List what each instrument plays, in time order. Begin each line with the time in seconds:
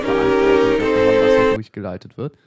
0.00 cello C#4, viola D#4, violin G4 A#4
0.79 cello C4, violin A4 C5